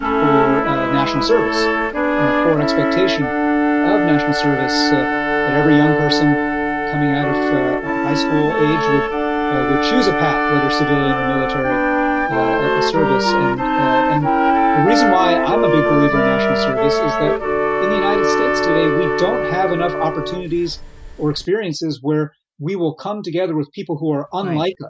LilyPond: <<
  \new Staff \with { instrumentName = "flute" } { \time 4/4 \tempo 4 = 94 a'4 b'4 cis''4 d''4 | e''4 fis''2.~ | fis''1~ | fis''16 a''2 fis''4.~ fis''16~ |
fis''2~ fis''16 g''4. a''16~ | a''16 ais''4 a''4 g''4 f''8 e''16~ | e''16 d''4 e''2 d''8.~ | d''1 | }
  \new Staff \with { instrumentName = "oboe" } { \time 4/4 e'2 a'4 gis'4 | a'1~ | a'1~ | a'4~ a'16 cis''4 d''4.~ d''16~ |
d''2.~ d''16 c''8.~ | c''16 ais'4 c''4 ais'8 a'4~ a'16~ | a'16 d''2 cis''4 a'8.~ | a'1 | }
  \new Staff \with { instrumentName = "clarinet" } { \time 4/4 cis'4 e'2 d'4 | e'4 d'2.~ | d'2.~ d'16 fis'8.~ | fis'16 e'4 a'2~ a'8.~ |
a'2~ a'16 d'4 e'8 fis'16~ | fis'16 g'8 f'8 dis'4 e'4 d'8 e'16~ | e'16 f'4 ais'4 a'8. g'16 fis'8.~ | fis'1 | }
  \new Staff \with { instrumentName = "bassoon" } { \time 4/4 a4 gis4 a4 b4 | cis'4 d'2. | d2.~ d16 d'8.~ | d'16 cis'4 a4 d'4.~ d'16~ |
d'4~ d'16 c'4 b4 a8.~ | a16 g4 c'4 cis'4 d'8 c'16~ | c'16 ais8 a8 g4 a4 d8.~ | d1 | }
>>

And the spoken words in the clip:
for uh, national service and a core expectation of national service uh, that every young person coming out of uh, high school age would uh, would choose a path, whether civilian or military uh, a service. And uh, and the reason why I'm a big believer in national service is that in the United States today we don't have enough opportunities or experiences where we will come together with people who are unlike right.